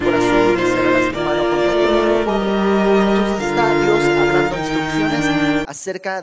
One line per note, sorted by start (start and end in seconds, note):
0.00 1.10 A#2
0.00 0.54 D4
0.00 1.12 F4
0.00 0.56 A#4
0.56 1.13 D#4
0.56 1.12 C5
1.13 1.71 A#3
1.13 2.25 F4
1.13 5.65 A#4
1.13 2.26 D5
1.71 2.26 A3
2.25 3.38 G3
2.25 3.39 G4
2.25 3.39 D#5
3.38 4.51 D3
3.38 4.50 F4
3.38 4.53 F5
4.50 5.65 D#3
4.50 5.07 D#4
4.50 5.65 G5
5.08 5.64 D4